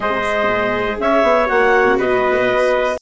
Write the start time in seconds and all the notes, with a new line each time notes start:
0.00 G#3 G#4 C5 D#5
0.99 C#4 C#5 E5
1.22 B3
1.45 A#3 F#4 F#5
1.98 B3 B4 D#5